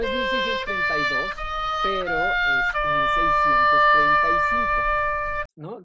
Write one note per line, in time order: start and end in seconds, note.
0.02 0.66 C5
0.66 1.34 D5
1.36 2.05 D#5
2.05 2.73 F5
2.73 5.45 D5